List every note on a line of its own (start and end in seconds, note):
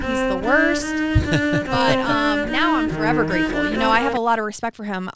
0.02 0.43 C4
0.43 0.81 D4
0.81 1.22 D#4
1.24 1.65 D4
1.66 2.06 C4
2.06 2.47 D4
2.47 2.89 D#4
2.90 3.30 D#3
3.30 3.51 D#4
3.53 3.73 D4
3.75 3.95 C4
3.95 4.16 A#3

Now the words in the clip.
He's the worst. but um, now I'm forever grateful. You know, I have a lot of respect for him.